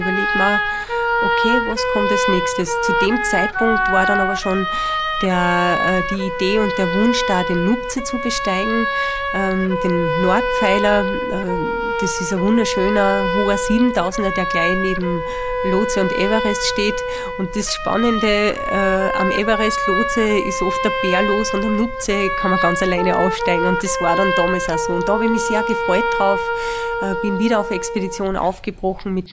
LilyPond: \new Staff \with { instrumentName = "oboe" } { \time 4/4 \tempo 4 = 68 gis'4 ais'4 b'4 ais'8 gis'8 | fis'4 dis''4 cis''4 b'4~ | b'4 cis''2 b'4~ | b'4 ais'4 b'2 |
cis''4 b'2. | dis''4 cis''8 c''8 cis''4 c''4~ | c''4 cis''4 a'8 ais'8 c''4 | ais'1 | }